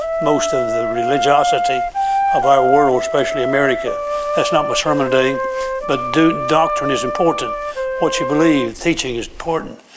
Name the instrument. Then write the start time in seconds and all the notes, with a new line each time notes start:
flute
0.00 E5
0.93 F5
1.93 G5
2.41 F5
2.91 E5
3.85 D5
4.84 C5
5.80 D5
7.74 C5